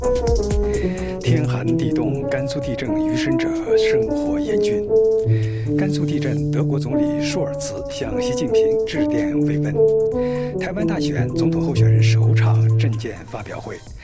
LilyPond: \new Staff \with { instrumentName = "tuba" } { \time 4/4 \tempo 4 = 148 b8 ais8 gis4 fis4 b,4 | e8 dis8 cis8 cis'4. dis'4 | e'4 a4 d'4 gis4 | a4 a,4 d2~ |
d4 d'4 cis'2 | b4 a4 d'4 d4 | a4 b4 fis8 e8 d8 b,8 | e4 a,2. | }